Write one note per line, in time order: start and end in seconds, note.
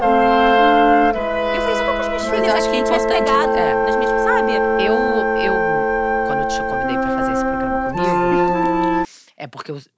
0.00 1.14 A3
0.00 0.56 C4
0.00 1.13 C5
0.00 1.12 F5
0.56 1.11 D4
1.11 2.27 G#3
1.11 7.91 E4
1.11 2.24 B4
1.11 3.39 E5
2.24 6.80 A3
2.24 9.03 C5
3.40 7.92 G5
6.80 7.93 C4
7.92 9.05 F3
7.92 8.50 F4
7.92 9.05 A5
8.50 9.05 E4